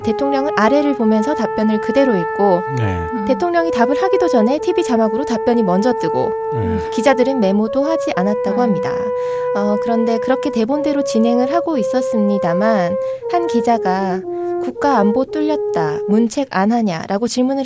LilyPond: \new Staff \with { instrumentName = "horn" } { \time 4/4 \tempo 4 = 118 gis'2 a'2~ | a'2. b'4~ | b'4 a'2.~ | a'2. cis''4 |
b'1~ | b'4 cis''2 c''4~ | c''2 ais'4 gis'8 fis'8 | f'4 ais'4 gis'2 | }